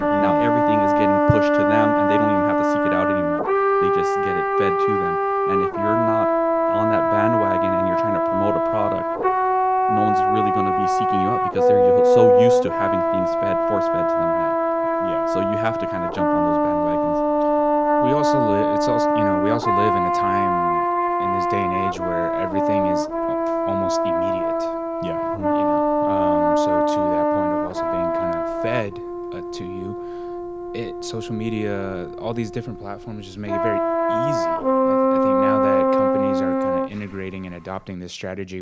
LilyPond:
\new Staff \with { instrumentName = "trombone" } { \time 4/4 \tempo 4 = 52 d'2. g'4~ | g'4 e'2. | fis'2 b4 e'4~ | e'2 d'2~ |
d'4 f'2 e'8 d'8 | e'2 d'2 | e'4 f'2.~ | f'4 e'4 c'2 | }